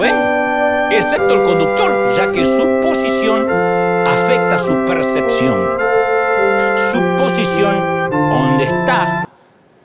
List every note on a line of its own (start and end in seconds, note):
0.00 1.15 B3
0.00 1.17 D4
0.00 1.17 D5
0.00 1.17 G5
1.17 2.32 G3
1.17 3.47 G4
1.17 2.32 B4
1.17 2.32 F5
2.33 3.50 C4
2.33 9.25 C5
2.33 3.48 E5
3.47 4.65 F3
3.47 4.62 A4
3.47 4.63 F5
4.62 5.22 C4
4.62 5.77 G4
4.62 5.78 E5
5.22 5.79 A#3
5.78 6.37 A3
5.78 6.95 A4
5.78 6.93 F5
6.37 6.93 G3
6.93 7.50 F3
6.93 8.11 G4
6.93 8.08 G5
7.51 8.08 E3
8.09 8.67 D3
8.09 8.66 F4
8.09 9.25 A5
8.66 9.24 F3
8.66 9.24 E4